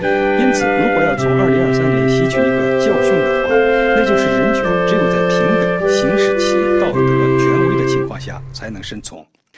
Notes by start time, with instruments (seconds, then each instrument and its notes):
0.00 tuba G3, viola D4, clarinet B4, trumpet G5
0.60 trumpet F5
1.15 tuba C3, viola C4, clarinet G4, trumpet E5
2.31 tuba C4, viola G4, clarinet C5
2.88 tuba B3
3.46 tuba A3, viola C4, trumpet F5
4.06 tuba G3, trumpet E5
4.63 tuba F3, viola A4, trumpet D5
5.79 tuba G3, viola G4, clarinet B4
6.34 viola F4
6.92 tuba C3, viola E4, clarinet G4, trumpet C5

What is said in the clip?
因此，如果要从2023年吸取一个教训的话，那就是人权只有在平等行使其道德权威的情况下才能生存。